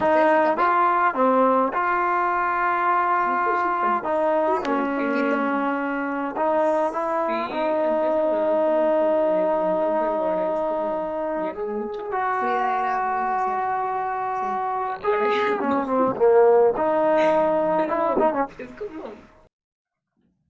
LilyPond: \new Staff \with { instrumentName = "trombone" } { \time 4/4 \tempo 4 = 104 dis'4 f'4 c'4 f'4~ | f'2. dis'4 | cis'2. dis'4 | e'4 dis'2.~ |
dis'1 | gis'4 fis'2.~ | fis'2 gis'4 cis'8 c'8 | ais4 dis'2 e'8 dis'16 cis'16 | }